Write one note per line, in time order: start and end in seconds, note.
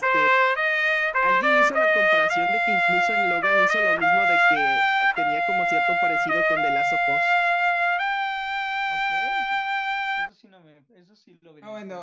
0.02 0.56 C5
0.56 1.13 D#5
1.14 1.42 C5
1.42 1.71 D5
1.74 2.29 D#5
2.29 3.42 F5
3.42 3.69 D5
3.69 3.97 D#5
4.01 4.56 F5
4.56 5.13 G5
5.16 6.28 F5
6.28 6.56 D#5
6.56 7.98 F5
7.98 10.27 G5